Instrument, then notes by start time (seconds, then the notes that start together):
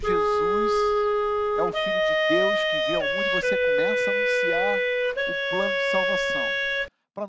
clarinet
0.02 G#4
1.73 D#5
3.01 C#5
3.42 B4
5.15 C#5